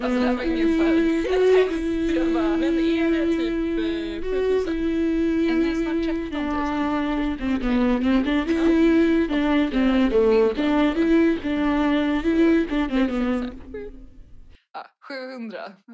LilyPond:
\new Staff \with { instrumentName = "viola" } { \time 4/4 \tempo 4 = 142 b4 e'2 fis'4 | e'1~ | e'2 fis'4 e'4~ | e'2. d'4~ |
d'4. c'8 b4 c'8 d'8 | e'2 d'4 c'4 | a4 d'4 e'4 d'4~ | d'4 e'4 d'8 c'8 b4 | }